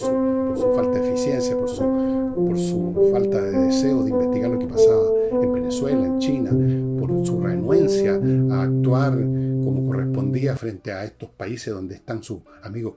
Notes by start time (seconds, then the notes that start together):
0.01 C4
0.59 B3
1.78 C4
2.35 F3
2.95 G3
3.52 C4
4.10 B3
4.75 A3
5.30 B3
5.89 C4
6.49 C3
7.07 F3
7.67 G3
8.21 C3